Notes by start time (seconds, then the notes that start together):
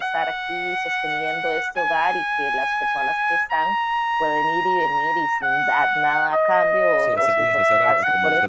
0.00 F#5
1.74 G#5
3.49 A#5
5.42 F#5
6.31 D#5
7.16 E5
8.02 F#5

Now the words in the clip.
estar aquí sosteniendo este hogar y que las personas que están pueden ir y venir y sin dar nada a cambio. Sí, o, hacer, o y hacer a, como les dé